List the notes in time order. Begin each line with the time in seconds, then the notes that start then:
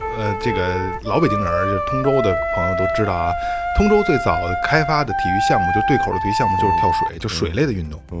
0.00 A4
1.04 D5
2.03 E5
3.02 F5
5.07 G5
6.10 A5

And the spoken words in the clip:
呃，这个老北京人儿就是通州的朋友都知道啊。通州最早开发的体育项目，就对口的体育项目就是跳水，就水类的运动，